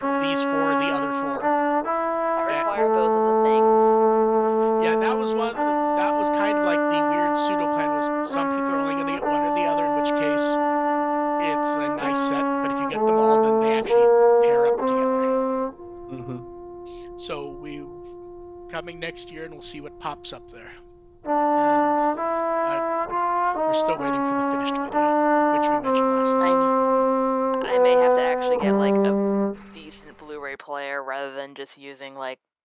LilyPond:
\new Staff \with { instrumentName = "trombone" } { \time 4/4 \tempo 4 = 65 cis'4. d'8 e'4 a4~ | a2 d'2~ | d'4 cis'4 d'2~ | d'4 cis'4 a4 ais4 |
c'4 f'2.~ | f'2. d'4 | e'4 f'8 dis'8 cis'4 d'4 | c'2 b4 g4 | }